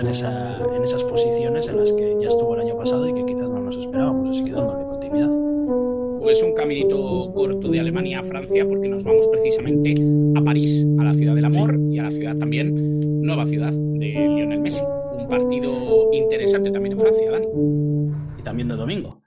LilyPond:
\new Staff \with { instrumentName = "tuba" } { \time 4/4 \tempo 4 = 106 b,4 b4 ais4 gis4 | ais4 b2 c'4 | cis'4 d'4 b4 a4 | g8 fis8 g8 e8 fis4 g4 |
a4 d2.~ | d1~ | d4 d'4 cis'4 b4 | a4 g4 a4 d4 | }